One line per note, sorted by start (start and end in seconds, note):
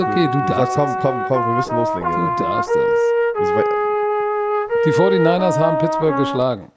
0.00 1.33 F#4
1.33 1.67 F4
1.67 2.01 D#4
2.03 2.67 F4
2.67 3.34 A#4
3.34 4.69 G#4
4.69 5.36 A#4
5.38 6.05 D#4
6.06 6.40 C#4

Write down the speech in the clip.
okay, du Sag, darfst komm, das. komm, komm, wir müssen loslegen. Du Hier. darfst das. Die 49ers haben Pittsburgh geschlagen,